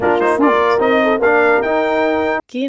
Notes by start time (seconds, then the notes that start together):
0.00 A#3 D4 F4 A#4
0.19 D#4 C5
0.40 F4 A#4 D5
0.78 C4 D#4 D#5
1.03 A4
1.19 A#3 D4 A#4 F5
1.61 D#4 G5